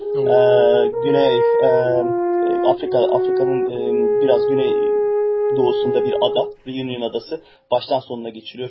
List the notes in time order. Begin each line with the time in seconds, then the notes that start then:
0.00 G#4
0.92 A#4
1.84 F4
2.80 F#4
3.74 G#4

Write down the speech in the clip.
E, Güney e, Afrika Afrika'nın e, biraz güney doğusunda bir ada, Reunion adası. Baştan sonuna geçiliyor.